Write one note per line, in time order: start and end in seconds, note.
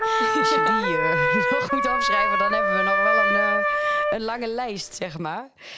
0.00 0.81 A4
0.81 1.66 B4
1.68 2.50 C#5
2.50 4.19 D5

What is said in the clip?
Als je die nog moet afschrijven, dan hebben we nog wel een, een lange lijst, zeg maar.